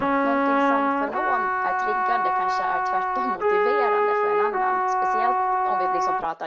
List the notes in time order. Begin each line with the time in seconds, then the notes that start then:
0.00 C#4
1.13 F#4
3.40 G#4
4.52 F#4